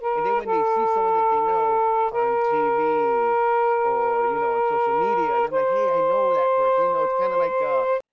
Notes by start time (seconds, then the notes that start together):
0.00 A#4
0.44 A4
2.11 A#4
5.50 C5